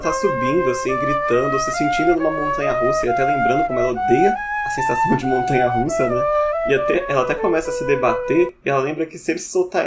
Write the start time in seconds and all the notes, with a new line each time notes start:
0.02 C5
0.87 D5
1.31 D#5
1.73 F5
2.19 C#5
2.61 D#5
3.06 F5
3.69 E5
3.94 F#5
4.35 G#5
4.76 A5
5.21 F#5
5.87 E5
6.09 D5
6.52 E5
6.74 D5
6.97 C#5
7.19 B4
7.37 A4
7.63 B4